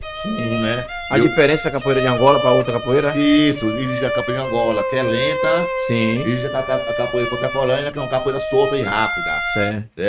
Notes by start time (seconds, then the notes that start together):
0.02 D#5
0.87 F5
1.80 D#5
2.18 D5
2.64 D#5
3.55 D5
4.41 C5
6.15 D5
7.95 D#5
8.82 F5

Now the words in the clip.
Sim. Né? A Eu- diferença da capoeira de Angola para outra capoeira? Isso, existe a capoeira Angola, que é lenta, Sim. existe a, a capoeira contemporânea, que é uma capoeira solta e rápida. Certo.